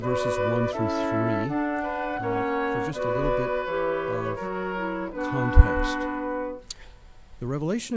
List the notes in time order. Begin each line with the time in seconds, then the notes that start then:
0.00 B3 F#4 B4 D5
0.72 C#4 E4 A4 E5
1.47 D4 F#5
1.83 B4
2.18 A#3 C#4 C#5
2.92 B3 F#4 B4 D5
3.65 E3 G4 C#5
4.35 F#3 F#4 A#4
4.76 E4
5.11 B3 D4 F#4 B4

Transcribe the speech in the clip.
verses 1 through 3 uh, for just a little bit of context. The revelation